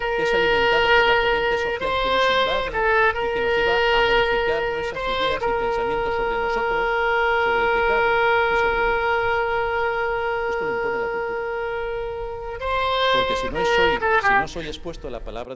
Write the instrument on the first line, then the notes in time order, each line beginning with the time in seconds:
oboe
0.00 A#4
1.80 C5
2.72 A4
3.14 A#4
4.94 C5
5.40 A#4
12.60 C5
13.54 A#4
14.00 A4
14.22 G4